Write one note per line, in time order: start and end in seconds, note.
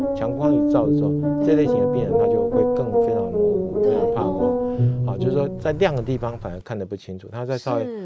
0.00 0.40 C#4
0.40 0.82 D4
0.82 1.22 D3
1.22 1.64 D4
1.65 2.06 B3
2.09 2.50 A#3
2.51 2.91 B3
2.91 3.32 A#3
3.32 3.52 G#3
3.52 3.73 F#3
3.74 3.95 G#3
3.97 4.17 A#3
4.18 4.38 F#3
4.38 4.77 B3
4.77 5.18 B2
5.18 5.60 F#3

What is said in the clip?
强光一照的时候，这类型的病人他就会更非常模糊，非常怕光。好，就是说在亮的地方反而看得不清楚，他在稍微